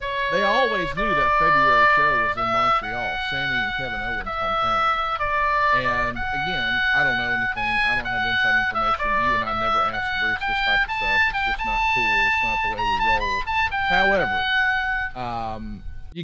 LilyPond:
\new Staff \with { instrumentName = "oboe" } { \time 4/4 \tempo 4 = 127 cis''2 d''2~ | d''4 e''4 fis''2~ | fis''4 e''2 d''4~ | d''4 fis''2. |
gis''4 fis''4. e''8 d''4 | e''4 fis''4 g''4 a''4 | g''8 a''2~ a''8 ais''8 a''8 | b''8 a''8 g''4 fis''2 | }